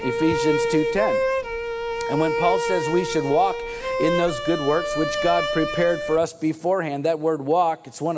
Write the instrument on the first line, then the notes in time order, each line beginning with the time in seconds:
violin
0.00 A#4
0.95 C5
1.42 A#4
3.80 C5
4.27 D5